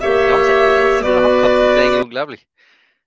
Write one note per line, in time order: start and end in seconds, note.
0.00 1.04 A#3
0.00 1.02 G4
0.00 1.03 C#5
0.00 1.01 E5
1.01 2.03 B3
1.01 2.03 F#4
1.01 2.03 B4
1.01 2.03 D5